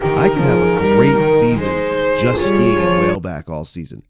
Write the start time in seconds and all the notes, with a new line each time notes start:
0.00 D#3 D#4 G4 A#4
0.37 F3 G#4
0.79 G3 A#4
1.18 D#3
1.55 G#3 G#4 C5
2.36 G3 F4 C#5
2.77 F3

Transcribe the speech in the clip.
I could have a great season just skiing at Whaleback all season.